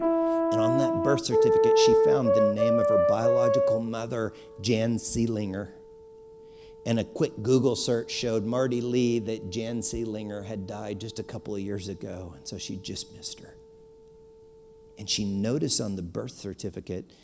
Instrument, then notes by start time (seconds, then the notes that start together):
horn
0.00 E4
1.30 A4
2.22 C#5
2.56 D5
3.20 C#5
3.84 A4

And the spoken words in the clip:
And on that birth certificate, she found the name of her biological mother, Jan Seelinger. And a quick Google search showed Marty Lee that Jan Seelinger had died just a couple of years ago, and so she just missed her. And she noticed on the birth certificate